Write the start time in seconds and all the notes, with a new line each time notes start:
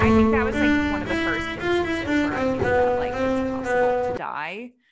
0.00 A3
0.53 D4
1.06 E4
1.60 F4
1.84 E4
2.06 D4
2.33 C4
2.62 B3
3.12 C4
3.64 B3